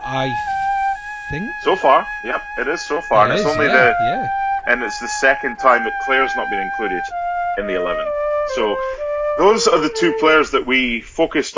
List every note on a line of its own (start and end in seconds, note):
0.00 0.47 G#5
0.47 0.94 G5
0.94 3.18 G#5
3.21 3.67 D#5
3.67 4.13 F5
4.13 4.60 G5
4.62 5.56 G#5
5.57 7.10 G5
7.10 7.57 F5
7.58 8.04 D#5
8.04 8.48 D5
8.48 8.96 C5
8.97 9.44 D5
9.46 9.91 A#4
9.91 10.38 A4